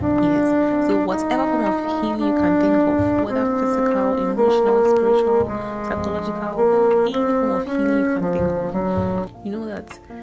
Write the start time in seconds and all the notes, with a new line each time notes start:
0.00 D4
1.09 D#4
2.18 D4
3.28 C4
4.35 A#3
5.48 G#3
6.56 A#3
7.11 C4
7.65 C#4
8.20 F3
8.72 F#3